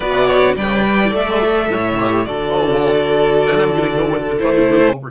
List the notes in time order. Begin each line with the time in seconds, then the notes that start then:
0.00 B3 F#4 B4 D5
0.26 C#5
0.56 G3 B4 D5 G5
1.09 A3 A4
1.15 E5
1.70 A2 C#5
2.00 G4
2.25 D3 F#4 A4 D5
4.38 A3 E4 C5